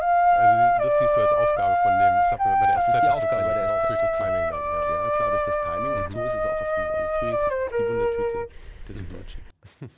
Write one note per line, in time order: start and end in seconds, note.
0.00 0.79 F5
0.79 1.56 D5
1.56 2.35 F5
2.38 2.76 G5
2.76 3.15 F5
3.15 4.51 E5
4.51 6.09 D5
6.13 7.31 D#5
7.31 7.49 D5
7.49 7.69 C5
7.70 8.49 A#4